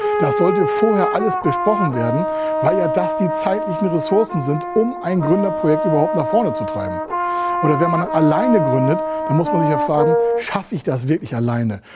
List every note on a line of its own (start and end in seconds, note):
0.00 1.18 G#4
1.18 1.42 F#4
1.43 1.91 F4
1.92 4.28 D#4
4.28 5.19 F4
5.19 7.08 D#4
7.10 8.04 F4
8.05 9.43 D#4
9.43 9.91 D4
9.96 10.43 A#3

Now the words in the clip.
Das sollte vorher alles besprochen werden, weil ja das die zeitlichen Ressourcen sind, um ein Gründerprojekt überhaupt nach vorne zu treiben. Oder wenn man alleine gründet, dann muss man sich ja fragen, schaffe ich das wirklich alleine?